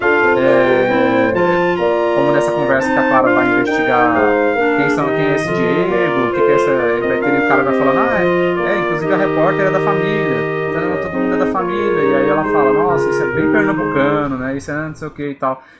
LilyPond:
<<
  \new Staff \with { instrumentName = "trumpet" } { \time 4/4 \tempo 4 = 135 f''4 g''2 a''4 | ais''2~ ais''16 a''4 f''8.~ | f''16 g''4 f''2 dis''8.~ | dis''4~ dis''16 d''4 c''4 d''8 dis''16~ |
dis''16 f''4 dis''2 d''8.~ | d''16 dis''2.~ dis''8.~ | dis''2 cis''2 | c''4 ais'2 c''4 | }
  \new Staff \with { instrumentName = "horn" } { \time 4/4 a'4 d''8 ais'8 c''2 | d''2~ d''16 c''4. ais'16~ | ais'4~ ais'16 c''4 ais'8 gis'8 g'8.~ | g'16 a'4 ais'4 c''4 ais'8.~ |
ais'4~ ais'16 c''2 ais'8.~ | ais'1~ | ais'4 gis'4 ais'2 | gis'2 g'4 gis'4 | }
  \new Staff \with { instrumentName = "clarinet" } { \time 4/4 f'2 e'4 f'4~ | f'2~ f'16 dis'4 f'8.~ | f'16 dis'2 d'4 dis'8.~ | dis'16 f'2.~ f'8.~ |
f'8. g'4. f'4.~ f'16~ | f'16 g'2.~ g'8.~ | g'4 dis'4 f'4 dis'4~ | dis'4 f'4 dis'2 | }
  \new Staff \with { instrumentName = "tuba" } { \time 4/4 d'8 c'8 ais8 g8 c'4 f4 | ais2~ ais16 c'4 d'8.~ | d'16 dis'4 gis4 ais4 dis8.~ | dis16 f4 ais4 a4 ais8 c'16~ |
c'16 d'4 c'4 f4 ais8.~ | ais16 dis2.~ dis8. | dis'8 cis'8 c'4 ais8 gis8 g4 | gis4 cis4 dis4 gis4 | }
>>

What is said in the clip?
é, como nessa conversa que a Clara vai investigar quem, são, quem é esse Diego, o que, que é essa empreiteira, e o cara vai falando, ah, é, é inclusive a repórter é da família, todo mundo é da família, e aí ela fala, nossa, isso é bem pernambucano, né, isso é não sei o que e tal.